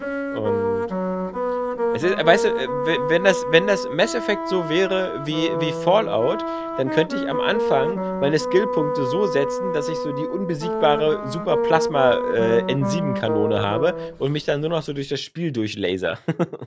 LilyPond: \new Staff \with { instrumentName = "bassoon" } { \time 4/4 \tempo 4 = 136 cis'4 ais4 fis4 b4 | ais8 gis8 ais4 b2~ | b4 e'2. | e2 e'4. dis'8 |
cis'8 b8 ais4 fis4 b4~ | b1 | a4 gis4 ais4 b4 | fis4 g4 dis4 e4 | }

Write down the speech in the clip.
Und es ist, weißt du, äh, wenn das, wenn das Mass Effect so wäre wie, wie Fallout, dann könnte ich am Anfang meine Skillpunkte so setzen, dass ich so die unbesiegbare Super Plasma äh, N7-Kanone habe und mich dann nur noch so durch das Spiel durchlaser.